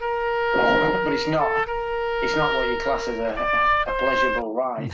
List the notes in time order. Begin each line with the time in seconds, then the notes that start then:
0.00 A#4
1.39 A4
1.66 A#4
3.36 D5
3.86 C5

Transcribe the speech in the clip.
But it's not, but it's not, it's not what you class as a, a pleasurable ride.